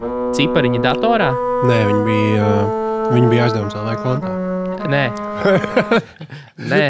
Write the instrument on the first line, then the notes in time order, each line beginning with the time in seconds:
bassoon
0.00 B2
1.18 B3
2.39 A3
3.60 G#3
4.20 F#3
4.78 G#3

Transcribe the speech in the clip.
cipariņi datorā? Nē, viņi bija, viņi bija aizdevums LV kontā. Nē, Nē.